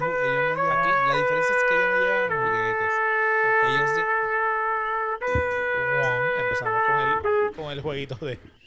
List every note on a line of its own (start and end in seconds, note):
0.00 0.55 B4
0.55 1.13 C#5
1.13 2.29 B4
2.29 5.20 A4
5.21 6.64 B4
6.64 7.22 A4
7.24 7.53 G#4